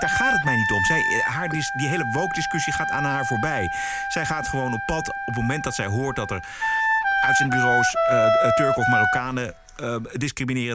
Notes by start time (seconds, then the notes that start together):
0.00 G5
0.44 A5
1.31 G5
6.60 A5
7.03 G5
7.48 F#5
7.93 E5
8.78 F#5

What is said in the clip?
Daar gaat het mij niet om. Zij, haar, dis- die hele woke-discussie gaat aan haar voorbij. Zij gaat gewoon op pad op het moment dat zij hoort... dat er uitzendbureaus eh, Turken of Marokkanen eh, discrimineren...